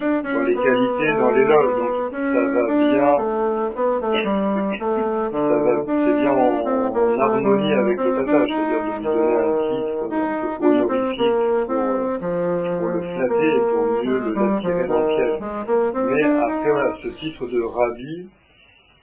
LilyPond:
\new Staff \with { instrumentName = "bassoon" } { \time 4/4 \tempo 4 = 113 d'8 cis'8 b4 a4 b4 | cis'4 d'4 a4 b8 a8 | g4 a4 d4 d'4~ | d'8 c'8 ais8 a8 g4 c'8 d'8 |
dis'4 dis2 dis'4 | d'8 c'8 ais4 c'4 f4~ | f4 ais4. gis8 g8 f8 | dis4 gis8 ais8 c'8 d'8 dis'4 | }